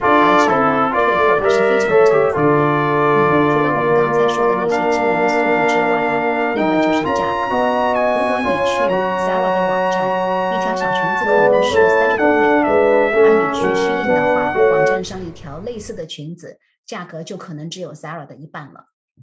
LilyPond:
<<
  \new Staff \with { instrumentName = "trumpet" } { \time 4/4 \tempo 4 = 128 d''4 a'4 d''4 e''4~ | e''4 d''2.~ | d''2 f''2~ | f''2 g''4 ais''4~ |
ais''4 gis''2 ais''4~ | ais''2. a''4~ | a''8 b''8 a''4 fis''4 e''4~ | e''4 fis''2. | }
  \new Staff \with { instrumentName = "horn" } { \time 4/4 a'2 d''2 | cis''4 a'2. | ais'1~ | ais'1 |
dis''2 cis''2~ | cis''1 | d''4 cis''4 a'4 b'4 | a'4 ais'4 b'4 cis''4 | }
  \new Staff \with { instrumentName = "trombone" } { \time 4/4 f'4 e'4 f'4 ais'4 | a'8 g'8 f'2.~ | f'2 d'2~ | d'2 dis'4 f'4 |
fis'2 f'4 fis'4~ | fis'1 | b4 e'4 d'2 | cis'2 d'4 fis'4 | }
  \new Staff \with { instrumentName = "tuba" } { \time 4/4 d'4 c'4 ais8 a8 g4 | a4 d2 d'4 | ais1~ | ais2 dis'4 cis'4 |
b2 cis'4 fis4~ | fis1 | gis4 a4 d'4 gis4 | a4 fis4 b4 a4 | }
>>